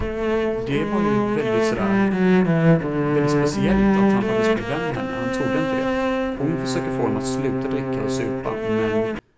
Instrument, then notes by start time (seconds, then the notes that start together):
cello
0.00 A3
0.74 G#3
1.39 A3
1.78 G3
2.12 F#3
2.45 E3
2.82 D3
3.53 G3
4.21 A3
4.59 A#3
4.94 C4
6.37 C3
8.44 A3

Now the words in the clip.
det var ju väldigt sådär, väldigt speciellt att han faktiskt blir vän med henne. Han trodde inte det. Hon försöker få honom att sluta dricka och supa, men